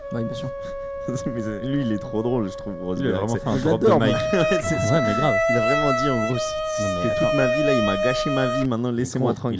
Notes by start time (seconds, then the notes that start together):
0.00 C#5
4.04 D#5
4.63 E5
6.33 D#5